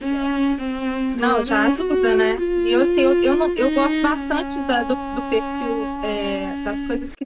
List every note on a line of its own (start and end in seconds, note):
0.01 0.58 C#4
0.58 1.17 C4
1.19 1.46 A#3
1.46 1.76 C#4
1.77 2.37 F#4
2.37 3.56 F4
3.56 4.13 D#4
4.13 7.10 C#4